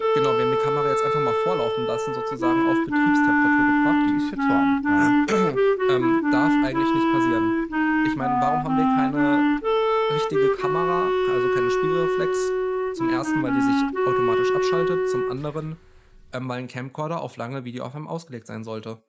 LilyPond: \new Staff \with { instrumentName = "clarinet" } { \time 4/4 \tempo 4 = 125 a'1~ | a'4 e'4 d'2~ | d'4 cis'4 d'4 a'8 g'8 | fis'8 e'8 d'4 e'2 |
dis'4 b4 c'4 d'4 | a'4. g'8 fis'2~ | fis'2. e'8 dis'8 | cis'4 fis'2. | }